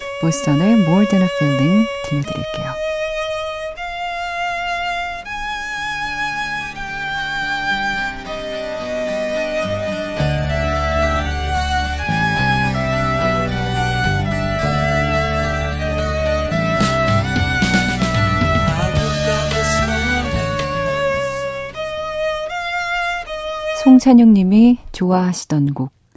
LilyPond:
\new Staff \with { instrumentName = "violin" } { \time 4/4 \tempo 4 = 80 cis''2. dis''4~ | dis''4 f''2 gis''4~ | gis''4 g''2 dis''4~ | dis''2 e''4 fis''4 |
gis''4 e''4 fis''4 e''4~ | e''4 dis''4 e''4 fis''4 | e''4 dis''4 e''8 fis''8 cis''4~ | cis''4 dis''4 f''4 dis''4 | }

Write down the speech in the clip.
보스턴의 More Than a Feeling 들려드릴게요. 송찬용 님이 좋아하시던 곡